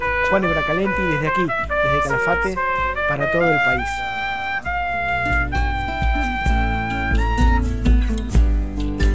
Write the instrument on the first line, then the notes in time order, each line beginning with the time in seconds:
trumpet
0.00 B4
0.41 D5
0.84 B4
1.25 C5
1.48 E5
1.69 D5
2.09 A#4
2.55 C5
2.95 D5
3.19 D#5
3.40 F5
3.77 G5
4.64 F5
5.51 G5
7.17 A#5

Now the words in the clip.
Juane Bracalenti desde aquí, desde Calafate, para todo el país.